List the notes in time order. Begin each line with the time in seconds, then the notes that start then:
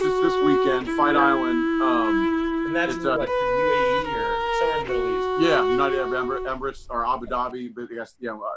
0.00 F#4
0.86 E4
3.26 B4
4.04 A#4
4.88 F#4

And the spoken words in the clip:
This this weekend, Fight yeah. Island. Um, and that's in, uh, what, the UAE or somewhere in the Middle East. Yeah, United Arab Emirates or Abu Dhabi, but I guess yeah,